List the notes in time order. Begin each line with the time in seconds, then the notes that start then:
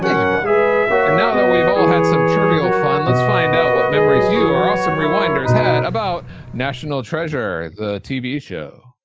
0.00 F#3 C#4 A#4 F#5
0.42 G#3 G#4 B4 E5
0.87 A#3 F#4 C#5
1.31 B3 B4 D#5
1.74 E3 G#4 C#5
2.61 F#3 F#4 A#4
3.05 B2 B4 D#5
3.51 B3
3.70 A#3
3.89 G#3 G#4
4.14 F#3
4.34 E3 C#5
4.53 F#3 F#4
4.99 E4 A#4
5.43 B2 D#4 F#4 B4